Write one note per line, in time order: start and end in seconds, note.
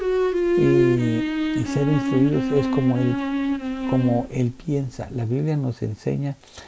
0.00 0.33 F#4
0.33 0.98 F4
0.98 1.64 D#4
1.65 2.30 C#4
2.32 2.94 C4
2.94 3.59 C#4
3.59 4.25 C4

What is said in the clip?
Y, ser instruidos es como él, como él piensa. La Biblia nos enseña